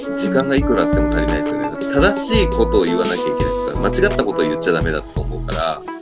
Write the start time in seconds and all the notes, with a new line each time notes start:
0.00 C#4
0.59 D4
1.72 C#4
2.26 B3
2.85 A3
3.13 B3
3.72 B2
4.29 E3